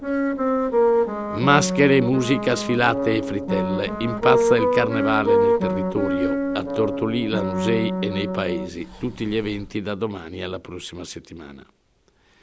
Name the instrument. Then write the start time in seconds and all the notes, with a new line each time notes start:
bassoon
0.00 C#4
0.36 C4
0.71 A#3
1.05 G#3
1.40 F#3
2.10 G#3
2.79 C#3
3.47 F#3
3.85 G#3
4.20 A#3
4.55 B3
4.87 C#4
5.24 A#3
5.58 F#3
5.93 C#4
6.62 C#3
7.31 F#3